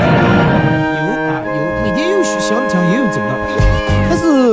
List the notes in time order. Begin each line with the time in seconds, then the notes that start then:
0.00 D4 F4 A#4 F5
0.47 D#4 G5
0.94 D#3
1.42 G#3 C5 G#5